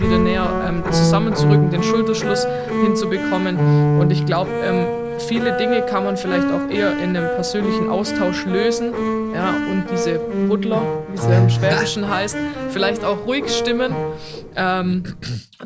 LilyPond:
\new Staff \with { instrumentName = "double bass" } { \time 4/4 \tempo 4 = 134 a4 fis4 e4 d4 | a4 b4 a4 d'4 | d2 ais2 | b2 cis'4 d'4 |
b4 a4 d'4 ais4 | a4 d'4 ais4 g4 | dis4 ais,4 dis4 dis'8 d'8 | c'8 ais8 gis4 ais4 dis4 | }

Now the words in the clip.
wieder näher ähm, zusammenzurücken, den Schulterschluss hinzubekommen. Und ich glaube, ähm, viele Dinge kann man vielleicht auch eher in einem persönlichen Austausch lösen. Ja, und diese Bruddler, wie es ja im Schwäbischen heißt, vielleicht auch ruhig stimmen ähm,